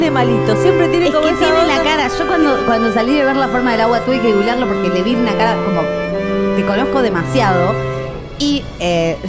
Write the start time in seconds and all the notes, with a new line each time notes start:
0.00 C3 E4 G4 C5
1.00 C4 G4 C5 E5
2.04 B3 D5 G5
3.06 C4 C5 E5
3.60 B3
4.07 A3 F4 F5
4.59 G3 G4 E5
5.09 F3 A4 D5
6.10 G3 G4 B4
7.12 C3 C5 E5